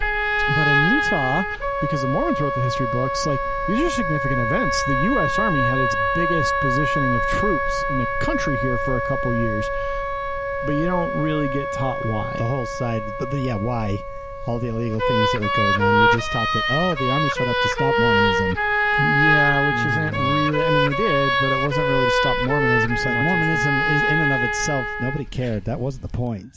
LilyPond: \new Staff \with { instrumentName = "oboe" } { \time 4/4 \tempo 4 = 76 gis'2 cis''2~ | cis''1~ | cis''1~ | cis''1~ |
cis''2. b'8 cis''8 | ais'8 dis''4 cis''8 b'8 ais'4 gis'8~ | gis'4. cis''8 b'8 cis''4 b'8~ | b'8 a'8 gis'2. | }